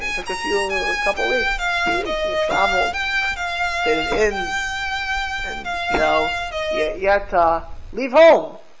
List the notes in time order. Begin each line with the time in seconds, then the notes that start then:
0.00 G#5
0.26 A#5
0.69 G#5
1.16 G5
1.58 F5
2.05 D#5
2.50 F5
2.93 G5
3.35 F5
4.30 G5
5.64 F5
6.51 D#5